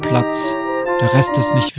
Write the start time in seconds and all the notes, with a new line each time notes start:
0.00 D#4 G4 D#5 A#5
0.41 E4 C#5
0.65 C5
0.85 F4 A5
1.26 D4 D5 A#5